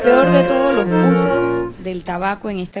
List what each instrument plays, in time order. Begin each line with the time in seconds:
0.00 cello A3, saxophone F4, clarinet C5 F5
0.22 cello F3, clarinet D#5
0.44 cello A#3, clarinet C#5
0.65 clarinet A#4
0.84 cello F3, saxophone D#4, clarinet A4 C5
1.06 saxophone C#4, clarinet A#4
1.28 cello A#2, clarinet F4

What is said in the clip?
peor de todos los usos del tabaco en este